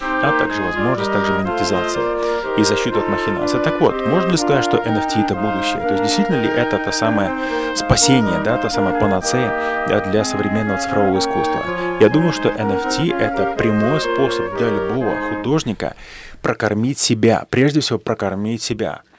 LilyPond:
<<
  \new Staff \with { instrumentName = "flute" } { \time 4/4 \tempo 4 = 124 c''4. d''8 dis''4 f''8 dis''8 | d''4 c''2 d''4 | dis''4 f''4 g''4 f''4~ | f''4 g''2. |
f''4 dis''8 f''4. dis''4~ | dis''2 f''4 g''4 | gis''2 fis''4 f''4 | dis''4 cis''2 c''4 | }
  \new Staff \with { instrumentName = "oboe" } { \time 4/4 g'4 gis'4 ais'4 c''4~ | c''8 ais'4. a'4 b'4 | c''4 ais'2 c''4 | ais'2. c''4~ |
c''8 ais'4 c''8 ais'8 gis'8 g'4~ | g'4 gis'2 cis''4~ | cis''4 c''4 ais'4 gis'8 ais'8 | c''2 ais'4 gis'4 | }
  \new Staff \with { instrumentName = "clarinet" } { \time 4/4 dis'4. f'8 g'4 f'4~ | f'4 g'4 f'2 | g'4 f'4 dis'8 d'8 dis'4 | d'4 dis'2.~ |
dis'8 d'8 dis'4 d'4 ais4~ | ais4 c'4 cis'4. dis'8 | f'4 dis'4 cis'8 dis'8 f'8 g'8 | gis'8 fis'8 f'4 g'4 dis'4 | }
  \new Staff \with { instrumentName = "bassoon" } { \time 4/4 c'8 ais8 gis4 g4 a4 | ais4 dis4 dis'4 d'4 | c'4 d'4 dis'4 gis4 | ais4 dis4 dis'8 d'8 c'8 ais8 |
gis8 ais8 g8 gis8 ais4 dis4~ | dis4 gis4 cis'8 c'8 ais4 | f4 fis8 gis8 ais8 c'8 cis'4 | gis4 ais4 dis4 gis4 | }
>>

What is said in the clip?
а также возможность также монетизации и защиту от махинаций. Так вот, можно ли сказать, что NFT это будущее? То есть действительно ли это то самое спасение, да, та самая панацея для современного цифрового искусства? Я думаю, что NFT это прямой способ для любого художника прокормить себя, прежде всего прокормить себя–